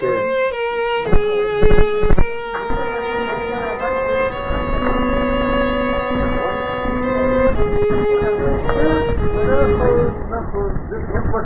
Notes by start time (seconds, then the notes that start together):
0.00 C5
0.51 A#4
1.05 G#4
2.16 A#4
3.79 C5
4.31 C#5
7.02 C5
7.55 G#4
8.63 A#4
9.17 G#4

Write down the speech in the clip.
כן. נכון, נכון, זה בדיוק מה